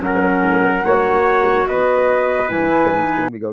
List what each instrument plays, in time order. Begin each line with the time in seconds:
0.00 bassoon F#3, clarinet C#4, trumpet A#4, flute F#5
0.83 bassoon A#3, clarinet F#4, trumpet C#5
1.67 bassoon B3, trumpet B4, flute D#5
2.48 bassoon E3, clarinet E4, flute G#5
2.91 clarinet D#4